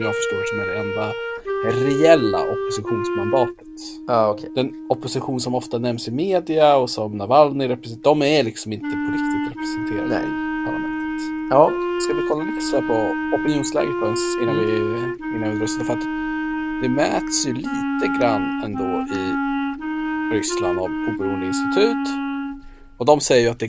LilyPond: \new Staff \with { instrumentName = "clarinet" } { \time 4/4 \tempo 4 = 85 ais'2 g'2 | f'4 dis'2.~ | dis'1~ | dis'8 d'4 dis'2~ dis'8~ |
dis'8 f'4 dis'2 f'8~ | f'4. dis'2~ dis'8~ | dis'4 cis'4. c'8 cis'4 | dis'4 f'8 dis'8 cis'2 | }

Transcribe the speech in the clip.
jag förstår som är det enda reella oppositionsmandatet. Ah, okay. Den opposition som ofta nämns i media och som Navalny representerar, de är liksom inte på riktigt representerade Nej. i parlamentet. Ja. Ska vi kolla lite så på opinionsläget då innan, mm. vi, innan vi drar För att det mäts ju lite grann ändå i Ryssland av oberoende institut. Och de säger ju att det